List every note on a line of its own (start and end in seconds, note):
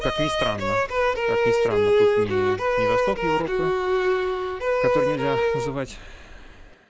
0.00 0.57 D#5
0.59 0.88 C#5
0.89 1.15 B4
1.15 1.70 A#4
1.70 2.27 G#4
2.29 2.58 F#4
2.58 3.15 B4
3.15 3.44 A#4
3.47 4.60 F#4
4.60 5.17 B4
5.17 5.74 A#4